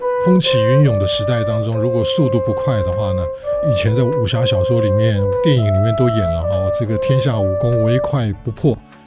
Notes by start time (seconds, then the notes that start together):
0.00 B4
0.44 C5
0.84 D5
1.71 C5
3.43 D5
3.86 B4
4.30 C5
5.14 B4
5.57 E5
6.43 D5
6.86 C5
7.31 D5